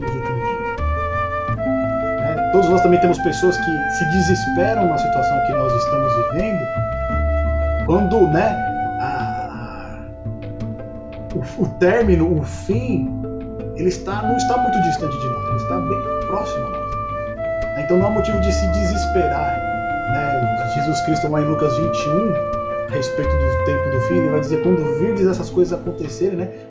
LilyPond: \new Staff \with { instrumentName = "flute" } { \time 4/4 \tempo 4 = 76 ais'4 d''4 e''4 f''4 | g''2 f''4 d''4 | e''2 fis''2 | e''1~ |
e''2 fis''4 d''4~ | d''2 e''2 | f''2. d''4~ | d''4 c''2 ais'4 | }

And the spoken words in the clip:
nos últimos dias. É, todos nós também temos pessoas que se desesperam na situação que nós estamos vivendo quando né, a, o, o término, o fim, ele está, não está muito distante de nós, ele está bem próximo a nós. Então não há motivo de se desesperar. Né? Jesus Cristo, lá em Lucas 21, a respeito do tempo do fim, ele vai dizer: quando virdes essas coisas acontecerem, né?